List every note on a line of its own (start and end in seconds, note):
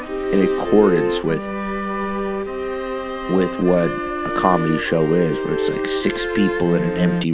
0.00 1.24 C4
0.00 0.63 D#4
0.00 1.20 D#5
0.07 0.63 G4
0.63 1.22 F4
0.63 1.23 A4
1.22 2.45 G3
1.22 3.62 G4
1.22 2.44 B4
1.22 2.46 D5
2.45 3.65 C4
2.45 4.25 C5
2.45 3.64 D#5
3.64 4.85 D4
3.64 4.85 F4
3.64 4.83 D5
4.25 5.44 A#4
4.83 6.05 D#4
4.83 6.01 G4
4.83 7.24 C5
5.44 5.74 A4
5.75 6.05 G4
6.01 6.61 F4
6.01 6.63 F4
6.01 7.24 A4
6.63 7.24 F3
6.63 7.24 D#4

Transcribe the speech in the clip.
in accordance with with what a comedy show is, where it's like six people in an empty